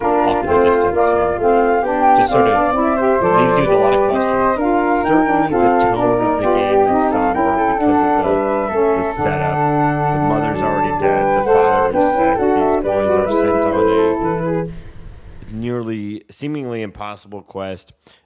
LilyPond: <<
  \new Staff \with { instrumentName = "flute" } { \time 4/4 \tempo 4 = 131 ais'4 c''4 d''4 f''4 | g''4 f''4 e''4 d''4~ | d''4 dis''4 f''4 g''4 | f''4 d''2 dis''8 f''8 |
g''4 fis''4 e''2 | fis''2. a''4 | g''4 fis''4 g''4 fis''8 e''8 | d''4 e''4 c''4 b'4 | }
  \new Staff \with { instrumentName = "flute" } { \time 4/4 f'1 | g'4 d''4. c''4. | b'4 c''4 ais'2 | a'4 ais'4 g'4. a'8 |
ais'8 a'4. b'4 a'4~ | a'1 | b'4 c''4 b'4 a'4 | b'2~ b'8 a'4 gis'8 | }
  \new Staff \with { instrumentName = "saxophone" } { \time 4/4 d'4 c'4 ais4 c'4 | d'4 c'8 d'8 e'8 g'8 a'4 | g'2 f'4 dis'8 d'8 | c'4 d'8 dis'8 f'8 g'8 dis'4 |
e'4 d'2 cis'4 | d'1~ | d'4 a'4 d'8 e'8 fis'4 | g'8 fis'8 e'2. | }
  \new Staff \with { instrumentName = "tuba" } { \time 4/4 ais4 a4 ais4 a4 | b4 a8 b8 c'4 f4 | g4 c'4 d'4 dis'4 | f'4 ais4 b4 c'4 |
cis'4 d'4 g4 a4 | d2. fis4 | g4 a4 b8 cis'8 d'4 | g4 gis4 a4 e4 | }
>>